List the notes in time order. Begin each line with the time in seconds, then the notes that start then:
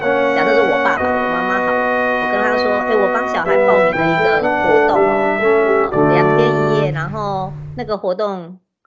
0.00 A#3 C#4 C#5 F#5
0.96 B3 F#4 B4 D#5
3.45 G3 B3 E5
3.69 F#3
3.92 E3 E4 G5
4.17 A3
4.39 B3 D4 F#5
4.67 A3
4.93 G3 E5
5.37 A3 C#4 A4
5.65 G4
5.88 D3 A3 F#4 D5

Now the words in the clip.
假设是我爸爸、我妈妈好了，我跟他说：“哎，我帮小孩报名了一个活动哦，呃，两天一夜，然后那个活动